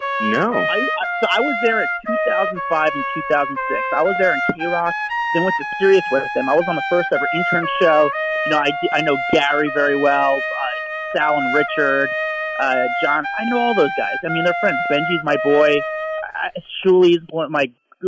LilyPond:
\new Staff \with { instrumentName = "trumpet" } { \time 4/4 \tempo 4 = 118 cis''4 dis''4 f''2 | dis''4 cis''2 c''4 | f''4 g''8 gis''8 ais''4 gis''4~ | gis''4 g''4 f''4 cis''4 |
dis''4 f''2 dis''4~ | dis''2 f''4 dis''4~ | dis''4 f''4 g''2 | f''2 dis''2 | }